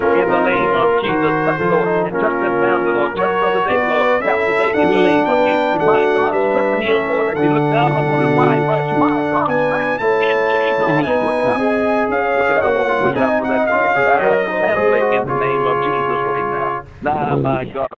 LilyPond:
<<
  \new Staff \with { instrumentName = "trumpet" } { \time 4/4 \tempo 4 = 114 ais'2 c''2 | ais'2 cis''4 d''4 | e''4 fis''4 g''4 fis''4 | e''2 fis''2~ |
fis''2 gis''4 a''4~ | a''4 gis''2 f''4 | fis''4 gis''8 fis''8 f''4 dis''4~ | dis''4 cis''2. | }
  \new Staff \with { instrumentName = "horn" } { \time 4/4 f'4 ais'2 a'4 | f'2 ais'4 b'4 | a'2 b'4 fis'4 | b'4 a'2.~ |
a'2 b'4 cis''4~ | cis''4 b'4 dis''4 cis''4~ | cis''4 dis''4. cis''4 c''16 ais'16 | c''4 gis'2. | }
  \new Staff \with { instrumentName = "trombone" } { \time 4/4 cis'8 dis'8 f'4 fis'4 f'8 dis'8 | cis'2 fis'2 | e'4 d'2.~ | d'4 cis'4 d'2~ |
d'2. e'4~ | e'4 dis'4 gis'2 | fis'8 f'8 dis'4 f'8 gis'8 ais'8 dis'8 | gis'8 fis'8 f'2. | }
  \new Staff \with { instrumentName = "tuba" } { \time 4/4 ais8 c'8 cis'8 ais8 dis4 f4 | ais2 fis4 b4 | cis'4 d'4 b4 a4 | g4 a4 d2~ |
d4 d'4 b4 a4~ | a4 b4 c'4 cis'4 | ais4 c'4 cis'4 fis4 | gis4 cis2. | }
>>